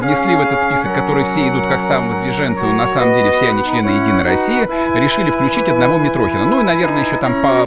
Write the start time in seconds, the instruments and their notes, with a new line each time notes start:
0.00 bassoon C#4, saxophone C#4, flute G#4, trumpet F5
0.42 bassoon C#3
0.84 bassoon F#3, flute A#4, trumpet F#5
2.55 saxophone F#4, trumpet C#5
2.97 bassoon B3, flute B4, trumpet D#5
3.51 trumpet F#5
3.62 saxophone D#4
3.81 bassoon C#4, saxophone E4, flute C#5
4.22 bassoon D#4, saxophone F#4, flute B4
4.67 bassoon E4, saxophone E4, trumpet G#5
5.52 bassoon E3
6.39 bassoon E4
6.81 bassoon D#4
7.22 bassoon C#4, flute C#5, trumpet A#5
7.45 saxophone F#4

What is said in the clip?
внесли в этот список, которые все идут как самого движенца, но на самом деле все они члены Единой России, решили включить одного Митрохина. Ну, и, наверное, еще там по,